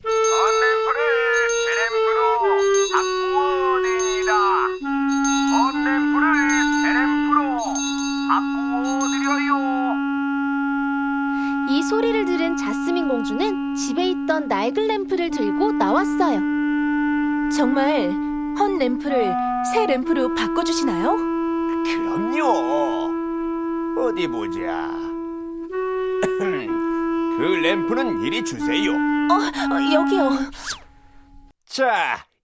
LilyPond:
\new Staff \with { instrumentName = "clarinet" } { \time 4/4 \tempo 4 = 63 a'4 ais'4 a'8 g'8 fis'4~ | fis'4 cis'4 d'2 | cis'1~ | cis'1 |
d'1 | b4 e'2.~ | e'2. fis'4 | e'2 d'4 cis'4 | }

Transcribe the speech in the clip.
램프를 새 램프로 바꾸어 드립니다. 헌 램프를 새 램프로 바꾸어 드려요. 이 소리를 들은 자스민 공주는 집에 있던 낡은 램프를 들고 나왔어요. 정말 헌 램프를 새 램프로 바꿔주시나요? 그럼요. 어디 보자. 그 램프는 이리 주세요. 어, 여기요. 자,